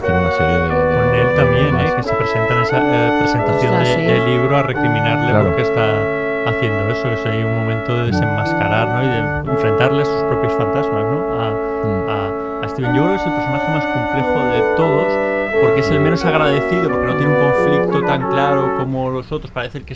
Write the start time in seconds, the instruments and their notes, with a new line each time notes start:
0.00 tuba A#3, trombone F#4, horn C#5, trumpet F#5
0.69 tuba B3, horn B4, trumpet D5
1.35 trombone G4
1.70 trombone F#4
2.02 tuba C#4, trombone E4, horn A4, trumpet E5
2.69 trombone D4, tuba D4, trumpet F#5
3.37 tuba G#3, horn B4, trumpet E5
4.03 tuba A3, trombone C#4, horn A4
4.72 tuba D3, trombone D4, trumpet F#5
5.38 tuba A3, trombone C#4, trumpet E5
8.09 tuba D3, trombone D4, trumpet F#5
8.42 tuba E3
8.75 tuba F#3
9.11 tuba D3
9.45 tuba A3, trombone C#4, trumpet E5
12.82 trombone D4, tuba D4, trumpet F#5
13.52 tuba C#4
14.18 tuba B3, horn B4
14.52 tuba A3
14.81 tuba G3, trumpet E5
15.50 tuba A3, trombone C#4, horn A4
15.88 horn G4
16.19 tuba A#3, horn F#4, trumpet F#5
16.52 trumpet E5
16.87 tuba B3, trumpet D5
17.20 trombone B3
17.53 tuba F3, horn G#4
17.89 trombone C#4, trumpet C#5
18.01 trombone D4, trumpet B4
18.21 tuba F#3, trombone C#4, horn F#4, trumpet A4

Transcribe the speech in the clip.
hacer una serie de, de Con nove- él de también. ¿eh? que se presenta en esa eh, presentación Ostras, de- sí. del libro a recriminarle Claro. porque está haciendo eso, que es ahí un momento Mm. de desenmascarar ¿no? y de enfrentarle a sus propios fantasmas ¿no? a, Mm. a, a Steven. Yo creo que es el personaje más complejo de todos porque Mm. es el menos agradecido, porque no tiene un conflicto tan claro como los otros, parece que